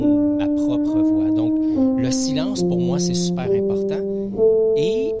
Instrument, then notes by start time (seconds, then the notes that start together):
tuba
0.00 D4
0.86 D#4
1.75 C4
2.56 F3
3.43 G3
4.36 A3